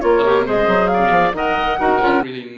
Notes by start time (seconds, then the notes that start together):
0.00 A#3 F4 A#4 C#5
0.24 G4
0.45 G#3 G#4 C5 D#5
0.67 F#3
0.87 F5
0.93 D5
1.10 F3
1.32 D#3 A#4 D#5 F#5
1.79 D#4 F#4 A#4
2.00 C#4 F4